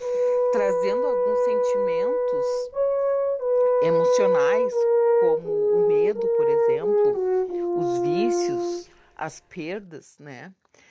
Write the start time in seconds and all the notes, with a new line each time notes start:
0.00 B4
2.72 C#5
3.39 B4
4.72 A#4
5.44 G#4
6.15 A#4
6.80 G#4
7.13 F#4
7.48 F4